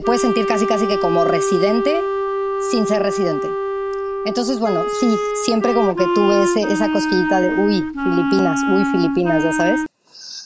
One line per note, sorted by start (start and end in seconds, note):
0.02 4.63 G4
4.63 5.60 G#4
5.60 5.93 G4
5.94 6.60 F4
6.60 7.92 D#4
7.94 9.23 C#4
9.23 9.86 D#4